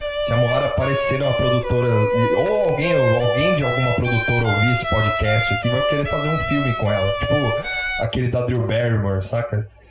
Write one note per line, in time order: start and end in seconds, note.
0.00 0.80 D5
0.80 1.20 C#5
1.22 1.62 D5
1.62 2.81 B4
2.81 3.20 C5
3.20 3.60 D5
3.61 4.01 E5
4.04 4.44 G5
4.44 4.83 F5
4.83 5.23 E5
5.24 5.62 F5
5.62 6.03 D5
6.04 6.85 E5
6.85 7.63 D5
7.63 8.03 F#5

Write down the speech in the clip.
se a Moara aparecer numa produtora, ou alguém, ou alguém de alguma produtora ouvir esse podcast aqui, vai querer fazer um filme com ela. Tipo aquele da Drew Barrymore, saca?